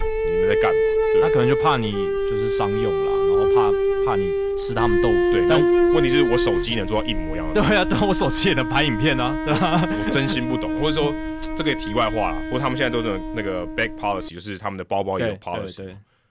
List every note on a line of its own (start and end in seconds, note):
0.00 1.90 A4
1.91 4.75 G4
4.75 6.66 F4
6.69 14.29 D#4